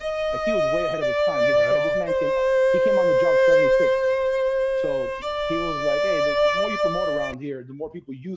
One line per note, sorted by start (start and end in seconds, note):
0.00 1.00 D#5
1.00 2.06 D5
2.06 5.22 C5
5.22 7.32 D5